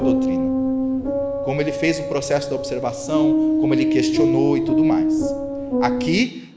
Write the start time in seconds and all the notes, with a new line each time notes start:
0.00 C4
1.04 C#4
3.10 D#4
4.14 E4
4.66 D#4
5.20 C#4
5.71 B3